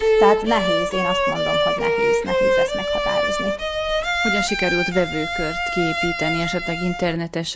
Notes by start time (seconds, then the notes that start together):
0.00 A4
0.46 D5
0.91 C#5
1.35 D5
1.78 A#4
2.26 C5
2.67 D5
3.58 D#5
4.03 F5
4.48 G5
4.91 F5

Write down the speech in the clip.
tehát nehéz, én azt mondom, hogy nehéz, nehéz ezt meghatározni. Hogyan sikerült vevőkört kiépíteni, esetleg internetes